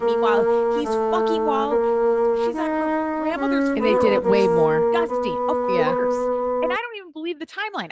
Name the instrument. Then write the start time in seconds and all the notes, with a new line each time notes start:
bassoon
0.00 A#3
0.83 A3
1.69 A#3
2.52 D#4
3.35 C#4
3.79 B3
4.23 A#3
5.07 B3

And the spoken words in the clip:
Meanwhile, he's fucking while she's at her grandmother's And they did it way more. Disgusting. Of Yeah. course. And I don't even believe the timeline.